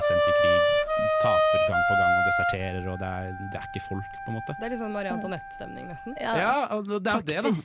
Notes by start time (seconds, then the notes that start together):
0.00 D5
0.86 D#5
1.71 F5
2.54 G5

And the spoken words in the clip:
har sendt i krig, taper gang på gang og deserterer, og det er, det er ikke folk, på en måte. Det er litt sånn Marie Antoinette-stemning, nesten. Ja, og det er jo det, da.